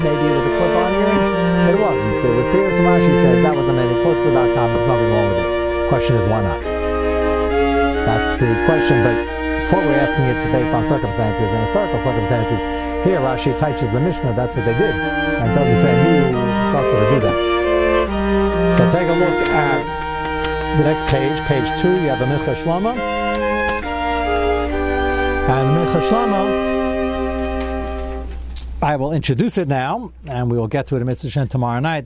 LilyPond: <<
  \new Staff \with { instrumentName = "violin" } { \time 4/4 \tempo 4 = 68 d''2 c''2 | d''2.~ d''8 dis''8~ | dis''8 f''8 fis''8 gis''4 g''4.~ | g''8 f''2.~ f''8~ |
f''8 g''4 f''4 dis''4 d''8~ | d''8 dis''4 f''4 g''4.~ | g''2 f''8 gis''8 f''4 | g''4 dis''2. | }
  \new Staff \with { instrumentName = "violin" } { \time 4/4 ais'2. a'4 | ais'2.~ ais'8 gis'8~ | gis'4. ais'2~ ais'8~ | ais'1~ |
ais'4. a'4 ais'8 c''8 d''8 | c''8 ais'2.~ ais'8~ | ais'2 c''4 ais'8 gis'8 | g'1 | }
  \new Staff \with { instrumentName = "viola" } { \time 4/4 f'4 g'2 f'4~ | f'2.~ f'8 dis'8~ | dis'8 cis'8 dis'8 f'4 dis'8 d'8 dis'8~ | dis'8 d'2.~ d'8~ |
d'8 dis'8 d'8 c'4 g'4 f'8~ | f'8 g'4 f'4 dis'4.~ | dis'2. d'4~ | d'4 c'2. | }
  \new Staff \with { instrumentName = "cello" } { \time 4/4 ais8 a8 g8 f8 dis4 f4 | ais,2~ ais,8 ais4 c'8~ | c'8 cis'4 d'4 dis'4 dis8~ | dis8 ais2.~ ais8~ |
ais8 dis4 f4 g8 a8 ais8 | a8 g8 f8 dis8 d8 dis4.~ | dis2 gis4 ais4 | b4 c'2. | }
>>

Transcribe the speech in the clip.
Maybe it was a clip-on earring. It wasn't. It was pierced. And Rashi says that was the minute. Quotes without comment. Nothing wrong with it. Question is why not? That's the question. But before we're asking it just based on circumstances and historical circumstances, here Rashi teaches the Mishnah. That's what they did. And it doesn't say miu. It's also to do that. So take a look at the next page, page two. You have a Minchas Shlomo. And the Minchas Shlomo, I will introduce it now, and we will get to it in Mitzvah tomorrow night.